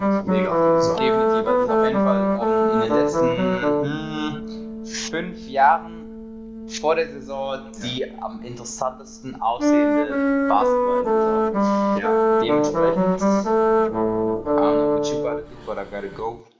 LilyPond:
\new Staff \with { instrumentName = "bassoon" } { \time 4/4 \tempo 4 = 125 g8 fis8 e4 a4 b8 a8 | g4 a4 d8 e8 fis8 d8 | a1~ | a1~ |
a1 | d'4 cis'4 b4 a4 | g4 a4 d8 e8 fis8 g8 | a4 a,4 d2 | }